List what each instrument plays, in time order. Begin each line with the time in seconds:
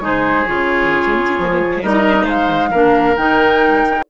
0.00 bassoon G#3, clarinet D#4, oboe G#4, flute C5
0.46 bassoon C#3, clarinet F4, flute C#5
1.38 bassoon F3
1.81 bassoon G3, clarinet D#4, oboe A#4, flute D#5
2.24 bassoon G#3, oboe C5, flute F5
2.70 bassoon A#3, clarinet D4, oboe A#4
3.16 bassoon D#3, clarinet D#4, flute G5